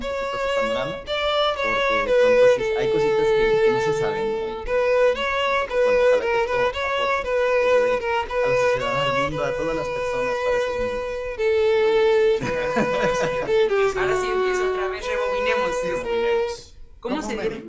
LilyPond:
\new Staff \with { instrumentName = "violin" } { \time 4/4 \tempo 4 = 116 cis''2 d''4 cis''4 | b'4 a'2.~ | a'4 b'4 cis''4 b'4 | ais'8 b'8 cis''4 b'4. ais'8 |
b'4 cis''4 b'2~ | b'2 a'2 | b'2 a'8 g'8 fis'4~ | fis'4 b'2 ais'4 | }